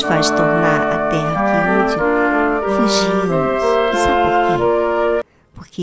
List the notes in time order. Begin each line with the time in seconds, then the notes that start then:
0.00 D3 A3 F#4 D5
1.32 G3 A#3 G4
1.63 A3 C4
1.97 A#3 D4 F4
2.29 A3
2.60 G3 G4 A#4
3.27 C4 C5 E5
3.60 A#3
3.89 A3 F4 F5
4.57 A#3 A#4 D5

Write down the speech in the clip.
faz tornar a terra que antes fugíamos. E sabe por quê? Porque